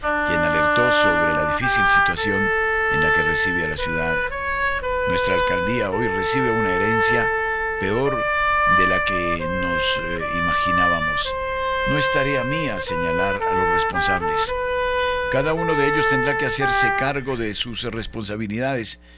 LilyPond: \new Staff \with { instrumentName = "oboe" } { \time 4/4 \tempo 4 = 112 d'2. g'4 | a'2. b'4 | cis''4 b'2 a'4~ | a'2. d''4~ |
d''4. c''4. d''4~ | d''4 c''2. | b'4 a'4 g'8 a'8 b'4~ | b'4 a'2 g'4 | }